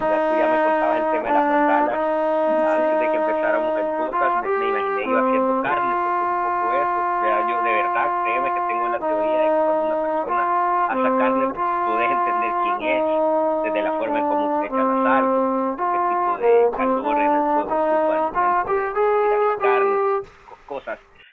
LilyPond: \new Staff \with { instrumentName = "trombone" } { \time 4/4 \tempo 4 = 95 dis'2 d'4 dis'4~ | dis'2~ dis'8 f'8 g'4 | c'4 f'2.~ | f'2~ f'16 dis'4.~ dis'16~ |
dis'16 f'4 c'4 f'4.~ f'16~ | f'16 dis'2 d'4 c'8.~ | c'4 f'4 ais8 c'8 d'4 | dis'4 f'8 g'8 gis'4 g'4 | }